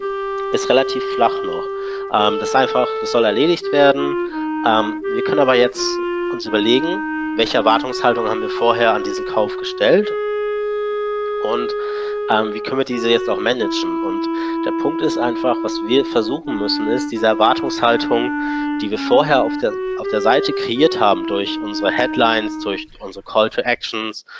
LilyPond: \new Staff \with { instrumentName = "clarinet" } { \time 4/4 \tempo 4 = 84 g'2. a'4~ | a'4 g'8 f'8 dis'4 g'4 | f'4 dis'4. d'8 fis'4~ | fis'2 gis'2~ |
gis'2 fis'4 e'4~ | e'2. d'4 | e'4 d'4. cis'8 d'8 fis'8 | g'4 fis'8 e'8 dis'2 | }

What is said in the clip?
ist relativ flach noch. Ähm, das ist einfach, das soll erledigt werden. Ähm, wir können aber jetzt uns überlegen, welche Erwartungshaltung haben wir vorher an diesen Kauf gestellt und ähm, wie können wir diese jetzt auch managen? Und der Punkt ist einfach, was wir versuchen müssen, ist diese Erwartungshaltung, die wir vorher auf der, auf der Seite kreiert haben, durch unsere Headlines, durch unsere Call to Actions,